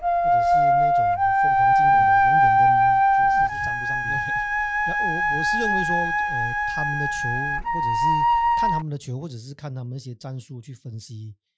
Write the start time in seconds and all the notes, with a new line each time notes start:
0.00 F5
1.15 G5
3.48 G#5
7.63 A#5